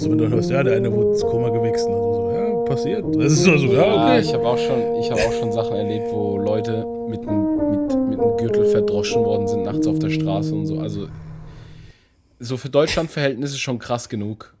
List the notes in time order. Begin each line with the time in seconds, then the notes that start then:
0.00 D#3
0.31 F3
0.62 G3
0.90 G#3
1.20 A#3
3.03 D#3
3.35 F3
3.66 G3
3.93 D#3
4.23 A#3
7.27 D#4
7.58 D4
7.87 C4
8.18 A#3
8.47 G#3
9.10 A#3
9.70 D#3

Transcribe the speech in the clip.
So wenn du dann hörst, ja, der eine wurde ins Koma gewichst und dann so, ja, passiert. Das ist so, so ja, okay. ich habe auch schon, ich habe auch schon Sachen erlebt, wo Leute mit einem mit, mit einem Gürtel verdroschen worden sind nachts auf der Straße und so. Also so für Deutschland-Verhältnisse schon krass genug.